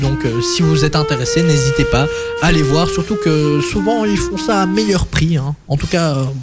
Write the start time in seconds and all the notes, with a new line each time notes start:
0.00 D#4
0.30 F4
0.58 G4
0.90 A4
1.23 A#4
2.46 G4
3.06 G#4
3.40 F4
3.73 D4
4.03 D#4
4.16 F4
4.31 D#4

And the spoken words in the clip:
Donc, euh, si vous êtes intéressé, n'hésitez pas à aller voir. Surtout que souvent, ils font ça à meilleur prix. hein. En tout cas, euh,